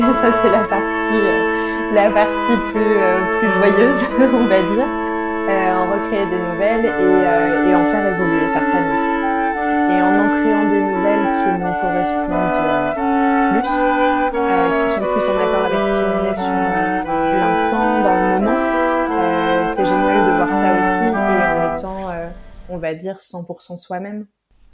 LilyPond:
<<
  \new Staff \with { instrumentName = "flute" } { \time 4/4 \tempo 4 = 88 cis''2. b'4 | cis''4 d''4 b'4 cis''4~ | cis''2 fis''2 | a''4. g''8 fis''4 a''4~ |
a''8 g''8 fis''4 e''4 fis''4 | g''4 fis''8 e''8 d''4 e''4 | fis''4 g''4 fis''4 e''4 | fis''4 g''4 fis''4 e''4 | }
  \new Staff \with { instrumentName = "oboe" } { \time 4/4 e'4 a'2 b'4 | a'2 b'4 a'4~ | a'1~ | a'1~ |
a'2 b'4 a'4 | b'4 cis''4 b'2 | a'4 b'4. a'8 g'4 | c''4 b'4 a'4 g'4 | }
  \new Staff \with { instrumentName = "clarinet" } { \time 4/4 a4 e'2.~ | e'4 fis'4 e'2~ | e'2 d'2 | e'8 d'8 e'4 d'2 |
e'4 d'4 b4 cis'4 | d'4 cis'4 fis'4 g'4 | cis'8 dis'8 e'4 dis'4 e'4~ | e'4 d'2 b4 | }
  \new Staff \with { instrumentName = "bassoon" } { \time 4/4 a,4 a2 gis4 | a4 fis4 gis4 a4~ | a2 d4 d'4 | cis'2 d'2 |
cis'4 d'2 cis'4 | b4 ais4 b8 a8 g4 | fis4 e8 a8 b4 c'8 b8 | a4 b8 a8 g8 fis8 g8 e8 | }
>>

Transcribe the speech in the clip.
ça, c'est la partie, euh, la partie plus, euh, plus joyeuse, on va dire. Euh, en recréer des nouvelles et, et, en faire évoluer certaines aussi. Et en en créant des nouvelles qui nous correspondent plus, qui sont plus en accord avec qui on est sur l'instant, dans le moment. c'est génial de voir ça aussi et en étant, on va dire, 100% soi-même.